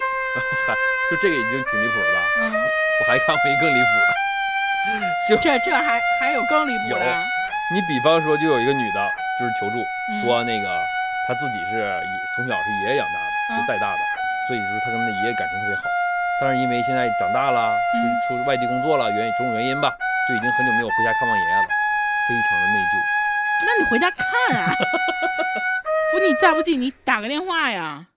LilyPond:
\new Staff \with { instrumentName = "trumpet" } { \time 4/4 \tempo 4 = 72 c''2 d''4 dis''4 | f''4 g''4 f''2 | fis''4 gis''2 fis''4~ | fis''2. gis''4~ |
gis''4 fis''2 f''4~ | f''1 | fis''8 gis''8 a''4 gis''2~ | gis''4 fis''2 dis''4 | }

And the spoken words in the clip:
然后还就这个已经挺离谱了吧？嗯，我还看过一更离谱的，就这这还还有更离谱有的，你比方说，就有一个女的，就是求助嗯说那个她自己是也从小是爷爷养大的，就啊带大的，所以就是她跟她爷爷感情特别好。但是因为现在长大了，出嗯出外地工作了，原种种原因吧，就已经很久没有回家看望爷爷了，非常的内疚。那你回家看啊！不，你再不济你打个电话呀。